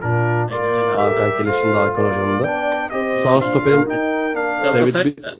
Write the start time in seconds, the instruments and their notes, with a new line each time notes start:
0.00 tuba A#2, trombone D4, horn F4, trumpet A#4
0.50 tuba A#3, trombone F4, horn A#4, trumpet D5
0.97 tuba A3, trombone G4, trumpet E5
1.22 tuba G3
1.45 tuba A3, trombone F4, horn C5, trumpet F5
1.95 tuba A#3, horn A#4, trumpet D5
2.40 tuba B3, trombone D4, horn D5, trumpet G5
2.89 tuba C4, trombone G4, horn C5, trumpet D#5
3.39 tuba D4, trombone F4, trumpet F5
3.62 horn A#4
3.86 trombone D#4, tuba D#4, trumpet G5
4.32 tuba A#3, trombone D4, trumpet F5
4.58 tuba A3, horn C5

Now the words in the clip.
aynen öyle abi. Hakan Keleş'in de Hakan Hoca'nın da. Sağ stoperim Galatasaray